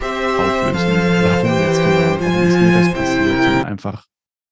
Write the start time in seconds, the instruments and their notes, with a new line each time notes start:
0.00 cello C4, viola G4, violin C5 E5
0.72 cello F3, viola A4, violin F5
1.44 cello E3, viola G4, violin G5
2.19 cello F3, viola F4, violin G#5
2.93 cello C3, viola E4, violin G5
3.28 violin A#4